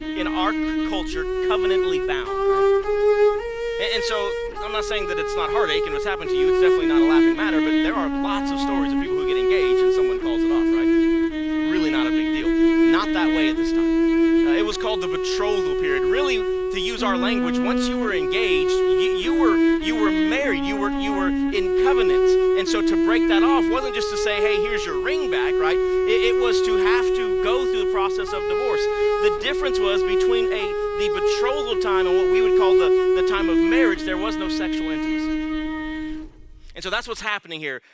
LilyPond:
\new Staff \with { instrumentName = "viola" } { \time 4/4 \tempo 4 = 53 dis'4 fis'4 g'8 gis'8 ais'4 | gis'4. fis'8 e'8 dis'8 cis'4 | fis'4 e'4 dis'4 e'8 dis'8 | e'4 fis'2 b4 |
fis'4 e'8 dis'8 cis'4 fis'4 | e'4 gis'4 fis'2~ | fis'4 gis'4 fis'4 gis'4 | fis'4. e'8 dis'2 | }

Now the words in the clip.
in our culture covenantly bound, right? And, and so I'm not saying that it's not heartache and what's happened to you, it's definitely not a laughing matter, but there are lots of stories of people who get engaged and someone calls it off, right? It's really not a big deal. Not that way at this time. Uh, it was called the betrothal period. Really, to use our language, once you were engaged, you, you, were you were married. You were you were in covenant, and so to break that off wasn't just to say, "Hey, here's your ring back," right? It, it was to have to go through the process of divorce. The difference was between a the betrothal time and what we would call the the time of marriage. There was no sexual intimacy. And so that's what's happening here.